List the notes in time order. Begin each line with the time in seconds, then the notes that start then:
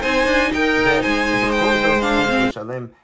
0.00 C4 D#4 C5 G#5
0.25 D4
0.53 D#4 A#4 G5
1.01 G#3 C5 G#5
1.51 G5
2.01 D4 F5
2.28 C4